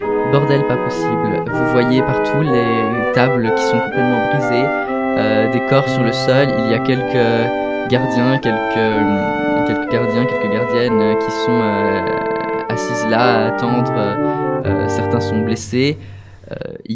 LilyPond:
<<
  \new Staff \with { instrumentName = "trumpet" } { \time 4/4 \tempo 4 = 123 gis'2. ais'4 | b'4 cis''4 d''8 e''8 fis''4 | g''4 f''4 e''2~ | e''2~ e''16 g''4.~ g''16~ |
g''16 a''4 g''4 fis''4.~ fis''16~ | fis''16 e''2 c''4.~ c''16~ | c''2 d''4 c''8 ais'8 | a'2 g'2 | }
  \new Staff \with { instrumentName = "saxophone" } { \time 4/4 dis'2 gis'4 g'4 | gis'4 fis'4. g'8 a'4 | g'1~ | g'1~ |
g'4~ g'16 a'2~ a'8.~ | a'16 b'2 a'4.~ a'16~ | a'2. g'4~ | g'4 fis'4 d'2 | }
  \new Staff \with { instrumentName = "horn" } { \time 4/4 b2. dis'4~ | dis'4 cis'4 b4 c'4 | d'2 c'2~ | c'2~ c'16 d'4.~ d'16~ |
d'16 dis'4 e'4 d'4.~ d'16~ | d'16 b2 e'4.~ e'16~ | e'2 d'2 | dis'4 d'8 c'8 ais2 | }
  \new Staff \with { instrumentName = "tuba" } { \time 4/4 gis4. fis8 e4 dis4 | gis4 ais4 b4 a4 | b2 c'2 | c4~ c16 c'4 b4.~ b16~ |
b16 c'4 cis'4 d'4.~ d'16~ | d'16 gis2 a4.~ a16~ | a2 fis4 g4 | c4 d4 g,2 | }
>>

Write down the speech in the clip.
bordel pas possible. Vous voyez partout les tables qui sont complètement brisées, euh, des corps sur le sol. Il y a quelques gardiens, quelques, hum, quelques gardiens, quelques gardiennes euh, qui sont euh, assises là à attendre. certains sont blessés. Il